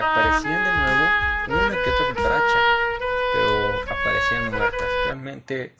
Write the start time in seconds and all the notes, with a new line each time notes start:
0.00 D#4
0.43 G#4
1.49 A#4
1.71 B4
2.15 A#4
3.00 B4
3.86 C#5
4.52 B4
4.59 A#4
4.72 B4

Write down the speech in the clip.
aparecían de nuevo una que otra cucaracha, pero aparecían muertas. Realmente